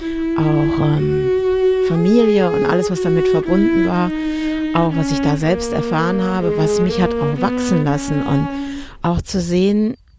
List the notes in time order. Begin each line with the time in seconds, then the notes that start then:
0.00 E4
0.97 F#4
1.94 G#4
2.93 F#4
3.45 E4
3.91 D#4
4.90 C#4
5.41 A#3
6.40 G#3
6.88 A#3
7.36 B3
7.86 C#4